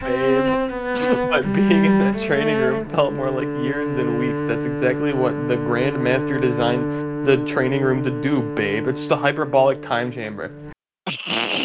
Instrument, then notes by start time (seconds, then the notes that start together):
cello
0.01 C4
0.69 B3
1.44 G3
2.13 A3
2.85 D3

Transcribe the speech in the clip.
babe. But being in that training room felt more like years than weeks. That's exactly what the Grand Master designed the training room to do, babe. It's the hyperbolic time chamber.